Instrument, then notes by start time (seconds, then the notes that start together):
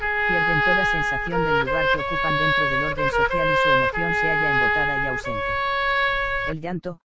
oboe
0.00 G#4
1.31 A#4
1.66 C5
1.97 C#5
2.97 C5
3.12 A#4
3.29 C5
3.92 G#4
5.24 C#5